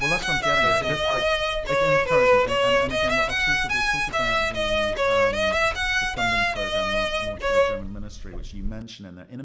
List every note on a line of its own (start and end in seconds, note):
0.00 0.21 G#5
0.22 0.42 F#5
0.42 0.82 E5
0.82 1.64 D#5
1.66 2.06 C#5
2.06 2.47 B4
2.48 2.89 C#5
2.90 3.10 D#5
3.10 3.29 E5
3.29 3.69 F#5
3.69 4.10 G#5
4.12 4.53 E5
4.54 4.95 D#5
4.97 5.33 C#5
5.33 5.53 D#5
5.53 5.73 E5
5.75 6.16 F#5
6.17 6.55 F5
6.55 7.37 D#5
7.41 7.82 C#5